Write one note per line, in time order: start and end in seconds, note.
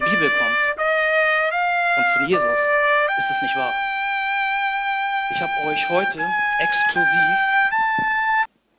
0.00 0.77 D5
0.77 1.51 D#5
1.51 2.28 F5
2.32 3.08 D5
3.08 6.15 G5
6.16 6.93 G#5
6.94 7.71 G5
7.71 8.45 A5